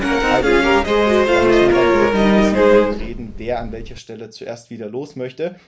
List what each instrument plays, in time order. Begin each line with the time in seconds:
0.00 cello A#3, viola C#4, violin A#4 F#5
0.21 cello C4, viola D#4
0.41 cello C#4, viola F4, violin G#4 F5
0.63 viola G4, violin A#4
0.83 cello G#3, viola G#4, violin C5 D#5
1.06 viola F#4
1.26 cello A3, viola F4, violin F5
1.50 violin D#5
1.68 cello A#3, violin A#4 C#5
1.93 cello G#3
2.12 cello G3, viola D#4, violin D#5
2.53 cello G#3, violin G#4 C5